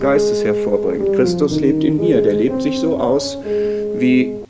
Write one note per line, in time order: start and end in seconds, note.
0.00 0.98 G#3
0.98 1.23 G3
1.23 1.47 F3
1.50 1.97 D#3
1.97 2.46 G#3
2.48 2.95 C4
2.95 3.43 C#4
3.43 4.42 G#3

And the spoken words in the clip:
Geistes hervorbringt. Christus lebt in mir, der lebt sich so aus, wie